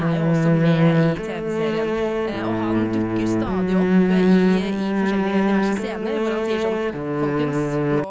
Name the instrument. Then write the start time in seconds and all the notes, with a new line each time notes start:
cello
0.00 E3
1.17 A3
2.32 A2
3.46 F#3
4.61 G3
5.77 A3
6.93 D3